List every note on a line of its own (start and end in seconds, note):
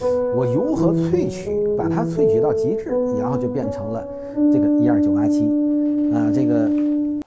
0.00 0.73 B3
0.76 1.10 E3
1.10 1.45 F#3
1.45 1.79 G#3
1.79 2.15 E3
2.15 2.87 A3
2.88 3.61 B3
3.62 4.34 C#4
4.34 7.22 D4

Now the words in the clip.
我如何萃取，把它萃取到极致，然后就变成了这个一二九八七啊，这个